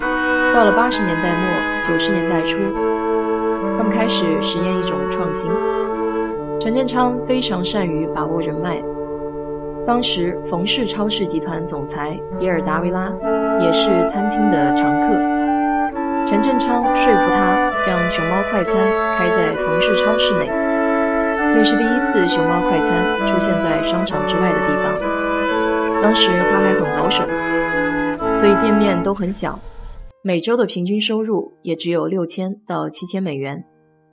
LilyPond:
<<
  \new Staff \with { instrumentName = "flute" } { \time 4/4 \tempo 4 = 66 b'2. cis''4~ | cis''2. d''4~ | d''1~ | d''2~ d''8 e''4 fis''8~ |
fis''4 g''8 a''4 g''8 fis''8 e''8~ | e''4. d''4 e''4 fis''8~ | fis''4. e''4 d''4. | cis''4 b'2 a'4 | }
  \new Staff \with { instrumentName = "oboe" } { \time 4/4 fis'4 gis'2 a'4~ | a'1~ | a'1~ | a'1~ |
a'2~ a'8 d''4.~ | d''8 cis''4 b'4 a'4.~ | a'8 b'2 a'4 b'8~ | b'8 a'4 gis'16 a'16 gis'4 e'4 | }
  \new Staff \with { instrumentName = "clarinet" } { \time 4/4 dis'2 e'2~ | e'4 fis'4 g'8 e'8 fis'4~ | fis'1~ | fis'2~ fis'8 cis'4 d'8~ |
d'4. e'4 d'4 b'8~ | b'8 a'4 fis'4 e'4 d'8~ | d'4. e'4 fis'4 e'8~ | e'4 fis'8 b8 e'8 d'8 cis'4 | }
  \new Staff \with { instrumentName = "bassoon" } { \time 4/4 b4 gis4 e4 a4 | g4 fis4 a4 d4~ | d1~ | d4. fis4 a4 d'8~ |
d'4. cis'4 b4 gis8~ | gis8 a4 b4 cis'4 d'8 | cis'8 b8 a8 g8 gis8 fis4 gis8 | a4 d4 e4 a,4 | }
>>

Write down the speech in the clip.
到了八十年代末九十年代初，他们开始实验一种创新。陈振昌非常善于把握人脉，当时冯氏超市集团总裁比尔·达维拉。也是餐厅的常客，陈振昌说服他将熊猫快餐开在冯氏超市内。那是第一次熊猫快餐出现在商场之外的地方。当时他还很保守，所以店面都很小，每周的平均收入也只有六千到七千美元。